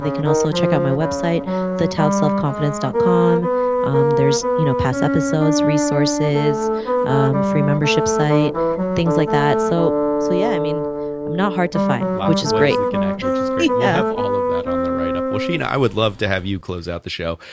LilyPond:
\new Staff \with { instrumentName = "bassoon" } { \time 4/4 \tempo 4 = 123 cis8 dis8 f4 cis4 fis4 | g4 gis4 ais4 b4 | ais4 b4 cis'4 d'4~ | d'4 a4 b8 a8 g4 |
a4 d8 e8 fis8 d8 a4 | d1 | g8 fis8 g8 a8 b8 g8 c'4 | b8 a8 b4 c'2 | }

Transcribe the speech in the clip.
They can also check out my website, thetaoofselfconfidence.com. Um, there's you know past episodes, resources, um, free membership site, things like that. So so yeah, I mean. I'm not hard to find, Lots which is great. to connect, which is great. yeah. We'll have all of that on the write up. Well, Sheena, I would love to have you close out the show.